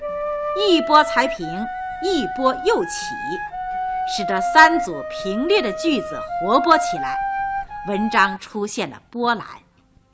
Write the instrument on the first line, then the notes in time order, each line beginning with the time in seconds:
flute
0.00 D5
0.67 E5
1.40 F#5
2.79 G#5
3.50 F#5
4.17 F5
4.88 D#5
6.28 F5
6.95 G5
7.68 G#5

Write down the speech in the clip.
一波才平，一波又起，使得三组平列的句子活泼起来，文章出现了波澜。